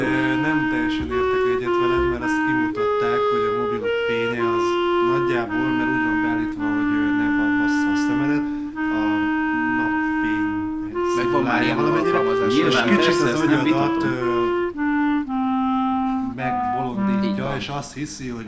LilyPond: \new Staff \with { instrumentName = "clarinet" } { \time 4/4 \tempo 4 = 110 dis'2 fis'4 f'4 | dis'4 gis'2 ais'4 | f'2 dis'2 | d'1 |
dis'1 | f'4 dis'8 f'8 g'4. f'8~ | f'8 e'16 d'16 e'4 f'4 d'4 | c'2 b4 g4 | }